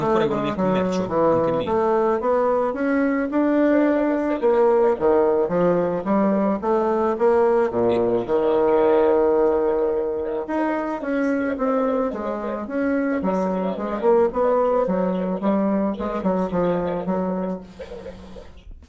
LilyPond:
\new Staff \with { instrumentName = "bassoon" } { \time 4/4 \tempo 4 = 109 a8 gis8 fis4 e4 a4 | b4 cis'4 d'2 | ais4 dis4 f4 g4 | a4 ais4 ais,4 dis4~ |
dis2. dis'4 | cis'4 c'4 gis4 cis'4 | fis4 gis8 ais8 b4 fis4 | g4 gis8 fis8 f4 fis4 | }